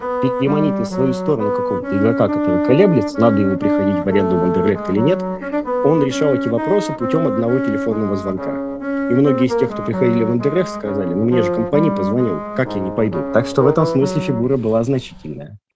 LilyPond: \new Staff \with { instrumentName = "bassoon" } { \time 4/4 \tempo 4 = 133 b4 g4 fis4 b4 | cis'4 d'2 cis'4 | d'4 a4. gis8 fis4 | cis'16 d'16 b4 cis'4 dis'4 c'8~ |
c'8 cis'4 gis4 cis4 cis'8~ | cis'8 c'8 ais8 gis8 fis4 gis4 | cis4 f4 g4 gis4 | gis,4 cis4 dis8 e8 fis4 | }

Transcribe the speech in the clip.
переманить на свою сторону какого-то игрока, который колеблется, надо ему приходить в аренду в Андерлехт или нет– он решал эти вопросы путем одного телефонного звонка. И многие из тех, кто приходили в НДРФ, сказали, ну мне же компания позвонил, как я не пойду? Так что в этом смысле фигура была значительная.